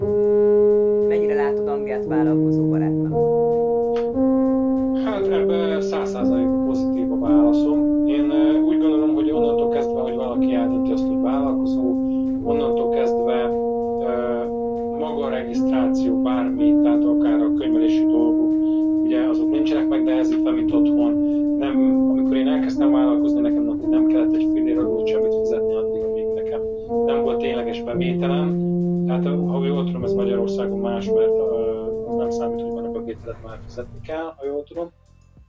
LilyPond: \new Staff \with { instrumentName = "tuba" } { \time 4/4 \tempo 4 = 58 gis2 dis4 ais4 | c'4 g4 c'4 d'4 | dis'4 ais4 c'2 | ais2. c'4 |
d'4 dis'2. | d'4 c'4 d'4 dis'4 | a2 ais4 f4~ | f4 g4 a4 ais4 | }